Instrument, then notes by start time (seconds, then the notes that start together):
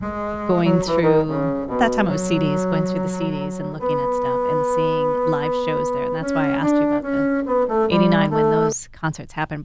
bassoon
0.01 G#3
0.64 F#3
0.86 E3
1.01 D#3
1.27 C#3
1.67 B2
2.07 F#3
3.79 B3
6.20 C#4
6.61 D4
7.02 C#4
7.46 B3
7.68 A3
7.89 G3
8.29 A3